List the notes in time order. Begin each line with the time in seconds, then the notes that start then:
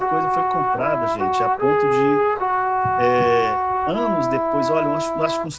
0.00 F#4
0.81 E4
1.19 F#4
1.59 G#4
2.39 F#4
3.93 E4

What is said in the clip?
coisa foi comprada, gente, a ponto de é, anos depois, olha, acho, acho que uns